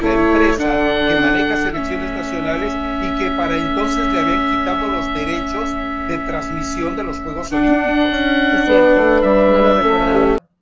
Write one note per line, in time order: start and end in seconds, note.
0.00 0.58 A3
0.00 0.57 E4
0.00 8.66 A4
0.00 0.59 C#5
0.57 1.74 D3
0.57 1.73 D4
0.57 1.72 F#5
1.72 7.50 A3
1.72 7.51 C#4
1.72 7.49 E5
7.50 8.08 D4
7.50 9.80 D4
7.50 9.22 F#5
8.10 8.66 C#4
8.66 8.95 B3
8.66 9.81 B4
8.96 9.23 A3
9.22 9.80 G3
9.22 10.37 E5
9.80 10.38 A3
9.80 10.38 C#4
9.80 10.10 A4
10.11 10.38 G4